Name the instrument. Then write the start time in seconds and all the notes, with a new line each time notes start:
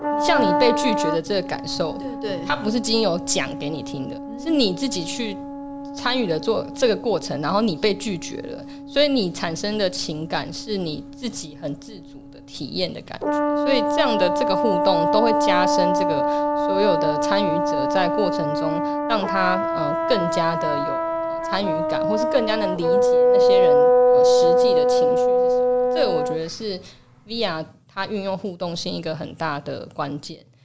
trombone
0.00 D4
1.19 C#4
13.22 D4
19.23 E4
21.62 D#4
22.79 B3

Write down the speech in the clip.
像你被拒绝的这个感受，对对，它不是经由讲给你听的，是你自己去。参与了做这个过程，然后你被拒绝了，所以你产生的情感是你自己很自主的体验的感觉，所以这样的这个互动都会加深这个所有的参与者在过程中，让他呃更加的有呃参与感，或是更加能理解那些人呃实际的情绪是什么。这个我觉得是 VR 它运用互动性一个很大的关键。